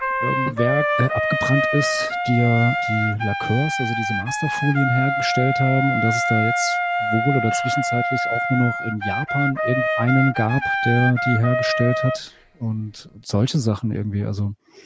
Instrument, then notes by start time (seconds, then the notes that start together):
trumpet
0.00 C5
0.56 D5
1.08 D#5
2.09 F5
3.19 G5
4.25 G#5
4.74 F5
9.00 G5
9.27 F5
9.56 D#5
10.06 F5
10.34 G5
10.48 G#5
10.61 G5
11.15 F5
11.42 D#5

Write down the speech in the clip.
ähm, Werk äh, abgebrannt ist, die ja die Lacquers, also diese Masterfolien hergestellt haben und dass es da jetzt wohl oder zwischenzeitlich auch nur noch in Japan irgendeinen gab, der die hergestellt hat und solche Sachen irgendwie, also